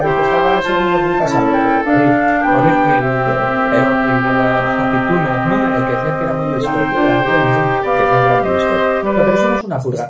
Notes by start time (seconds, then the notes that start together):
0.00 E4 G4 C5 G5
0.63 F4 A5
1.21 C#4 A4
1.27 E4
1.53 G5
1.84 D4 F5
2.40 B3 G4 G5
3.00 C4 E5
4.22 C3 D#5
5.44 C4
6.62 D#4 C5 G5
6.92 D4 F4
7.23 D#4 G4
7.82 B3 D5 F5
8.43 C4 C5 D#5
9.01 G3 B4 D5